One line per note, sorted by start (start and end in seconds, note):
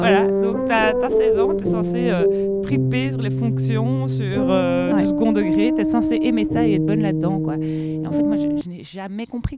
0.04 0.53 G3
0.53 0.80 C4
0.82 1.09 B3
1.11 1.34 A3
1.34 1.61 G3
1.65 2.18 F3
2.18 2.69 G3
2.69 4.31 C3
4.34 4.86 C4
4.86 5.40 D4
5.40 6.48 D#4
6.50 8.10 D#3
8.10 8.61 D4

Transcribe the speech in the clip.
Voilà, donc tu as, 16 ans, tu es censé euh, triper sur les fonctions, sur euh, Ouais. du second degré, tu es censé aimer ça et être bonne là-dedans. quoi. Et en fait, moi, je, je n'ai jamais compris.